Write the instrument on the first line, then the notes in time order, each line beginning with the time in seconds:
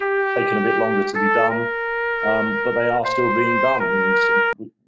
trumpet
0.00 G4
1.14 A4
1.49 A#4
3.04 C5
3.80 A#4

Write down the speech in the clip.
taken a bit longer to be done. Um, but they are still being done. And